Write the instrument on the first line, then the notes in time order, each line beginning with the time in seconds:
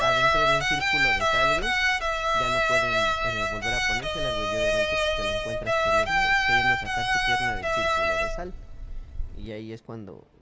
violin
0.00 E5
0.60 F#5
0.80 G5
1.20 E5
1.62 F#5
2.00 E5
3.61 F#5
4.02 D#5
5.66 E5
6.05 G5
6.85 F#5
7.62 E5